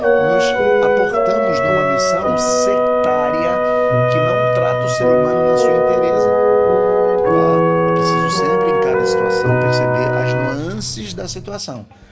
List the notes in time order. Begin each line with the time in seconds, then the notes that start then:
0.00 A#3 F#4 C#5 F#5
0.54 G#3 B4
1.10 A#3 C#5 E5
1.66 F#3
2.22 B3 B4 D#5
3.90 B2
4.99 B3 F#4
5.56 A#3
6.10 G#3 G#4
6.66 F#3
7.24 E3 C#5
8.31 F#3 A#3 F#4
8.93 B4
9.44 B2 D#4